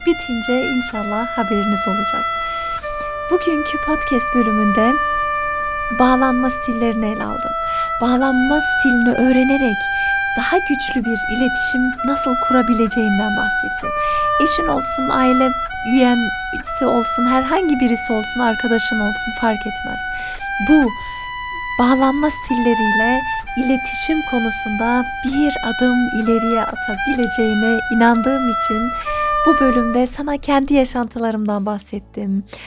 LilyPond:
\new Staff \with { instrumentName = "oboe" } { \time 4/4 \tempo 4 = 64 f''4 e''2 d''4~ | d''2.~ d''8. e''16~ | e''8. fis''4 g''2 fis''16~ | fis''8. e''4 fis''4 d''4 e''16~ |
e''8. fis''4 e''4 fis''4~ fis''16~ | fis''4.~ fis''16 g''8 b''4.~ b''16 | a''4 g''2 fis''4 | e''8 fis''16 g''16 fis''4 e''4 d''4 | }